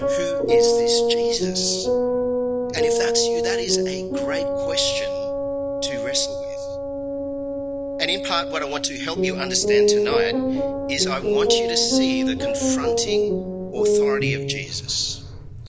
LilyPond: \new Staff \with { instrumentName = "tuba" } { \time 4/4 \tempo 4 = 131 cis'4 ais2 fis4 | b2 ais2 | fis4 cis'2.~ | cis'1~ |
cis'1 | fis4 gis4 ais8 c'8 cis'4 | fis8 gis8 ais4 c'4 cis'8 c'8 | ais8 gis8 fis4 gis4 cis4 | }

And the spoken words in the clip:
Who is this Jesus? And if that's you, that is a great question to wrestle with. And in part, what I want to help you understand tonight is I want you to see the confronting authority of Jesus.